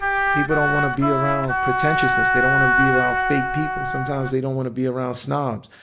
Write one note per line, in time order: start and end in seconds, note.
0.00 0.48 G4
0.48 0.96 F#4
1.00 1.47 E4
1.47 4.32 F#4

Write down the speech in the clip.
people don't want to be around pretentiousness. They don't want to be around fake people. Sometimes they don't want to be around snobs.